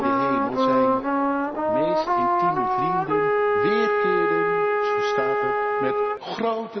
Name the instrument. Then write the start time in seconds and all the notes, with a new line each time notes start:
trombone
0.00 C#4
0.53 C4
1.01 C#4
1.55 D#4
2.05 F4
2.55 F#4
3.09 G#4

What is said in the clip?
de hemel, zijn meest intieme vrienden weerkeerden, zo staat het, met grote